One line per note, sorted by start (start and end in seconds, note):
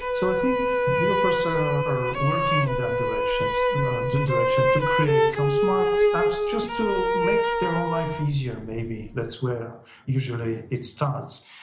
0.00 2.14 B4
2.14 2.66 C#5
2.66 4.27 B4
4.28 4.80 C5
4.80 5.06 B4
5.06 5.33 A4
5.35 6.68 G#4
6.68 8.28 A#4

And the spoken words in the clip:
So I think developers are, are working in that directions, uh, direction to create some smart apps just to make their own life easier. Maybe that's where usually it starts.